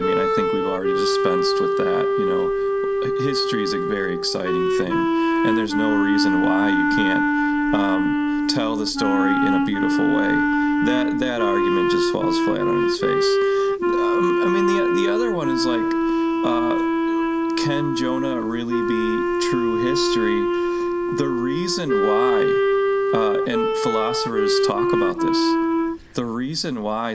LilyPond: \new Staff \with { instrumentName = "clarinet" } { \time 4/4 \tempo 4 = 74 a'4 g'2.~ | g'4. fis'8 e'4 d'4~ | d'2. cis'4 | d'2 f'4 e'8 f'8 |
g'4 f'2 e'4~ | e'2. f'4~ | f'2. g'4~ | g'4 a'4 g'8 f'8 e'4 | }